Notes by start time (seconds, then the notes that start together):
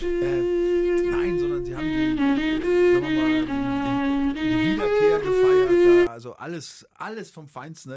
0.02 F4
1.76 D#4
2.18 C#4
2.37 D#4
2.62 F4
3.02 D#4
3.47 C#4
4.35 D#4
4.78 G#4
5.24 F#4
5.67 F4